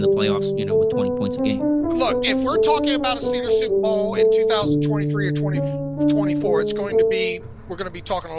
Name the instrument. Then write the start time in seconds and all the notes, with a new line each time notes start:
tuba
0.00 G3
0.68 A3
0.91 B3
1.37 C4
1.59 D4
1.83 E4
2.08 B3
2.26 C4
2.52 A3
2.75 D4
2.98 C#4
3.22 B3
3.45 A3
3.67 G3
4.15 A3
4.62 D3
5.53 C#4
5.97 D4
6.42 G#3
6.91 A3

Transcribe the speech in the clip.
the playoffs, you know, with 20 points a game. Look, if we're talking about a Steelers Super Bowl in 2023 or 2024, it's going to be, we're going to be talking a